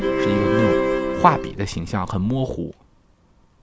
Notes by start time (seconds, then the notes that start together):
0.00 C3 G3 E4 C5